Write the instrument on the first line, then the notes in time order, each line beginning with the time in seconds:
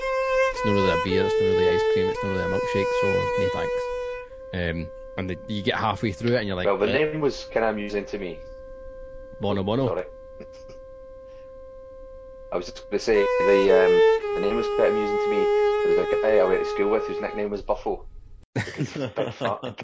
violin
0.00 C5
0.54 B4
1.09 A4
2.14 B4
4.28 C5
13.13 B4
13.67 A4
14.21 G#4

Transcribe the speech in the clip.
It's not really a beer. It's not really ice cream. It's not really a milkshake. So no thanks. Um, and the, you get halfway through it and you're like, well, the eh, name was kind of amusing to me. mono mono. Sorry. I was just going to say the um, the name was quite amusing to me. There was a guy I went to school with whose nickname was Buffo. big, fat,